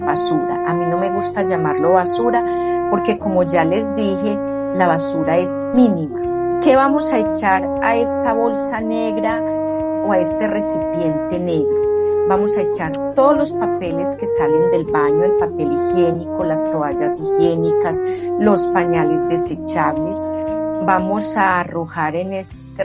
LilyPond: \new Staff \with { instrumentName = "horn" } { \time 4/4 \tempo 4 = 89 f'2 fis'4 f'4~ | f'8. dis'16 cis'2.~ | cis'4 f'4 dis'4 cis'4~ | cis'4 dis'2.~ |
dis'4 gis'2 cis'8 dis'8 | f'8 cis'8 ais'4 gis'4 f'4 | dis'4 f'8 g'8 gis'8 fis'8 f'4~ | f'4 dis'2. | }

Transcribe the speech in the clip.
basura. A mí no me gusta llamarlo basura porque como ya les dije, la basura es mínima. ¿Qué vamos a echar a esta bolsa negra o a este recipiente negro? Vamos a echar todos los papeles que salen del baño, el papel higiénico, las toallas higiénicas, los pañales desechables. Vamos a arrojar en este